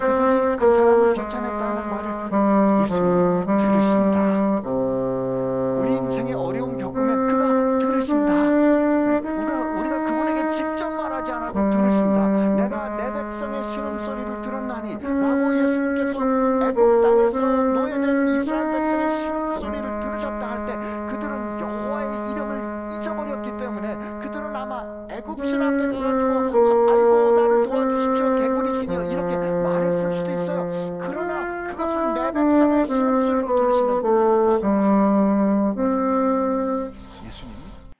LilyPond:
\new Staff \with { instrumentName = "bassoon" } { \time 4/4 \tempo 4 = 52 c'8 ais8 gis4 g8 f8 g4 | c2 c'4 d'4 | dis'2 g4 gis4~ | gis4 cis'4 c'8 ais8 c'8 cis'8 |
dis'4 gis2.~ | gis2 cis'8 c'8 ais4 | c'4 f2 f'8 e'8 | d'8 c'8 b8 a8 g4 c'4 | }